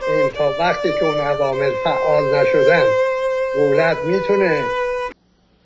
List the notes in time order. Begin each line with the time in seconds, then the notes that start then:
0.00 C5
0.34 D5
1.52 C5
3.91 B4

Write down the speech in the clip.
این تا وقتی که اون عوامل فعال نشدن دولت می‌تونه